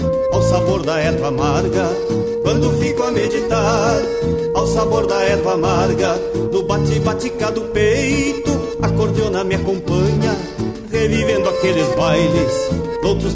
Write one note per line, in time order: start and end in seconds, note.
0.00 0.80 C5
0.84 11.18 A#4
11.18 12.77 C5
12.77 13.17 A#4